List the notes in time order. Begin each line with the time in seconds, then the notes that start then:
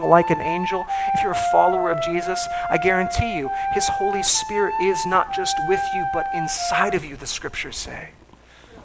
0.00 A5
0.86 G5
1.30 F5
1.71 E5
2.12 F5
3.43 G5
4.33 A5
5.27 G5
6.56 F5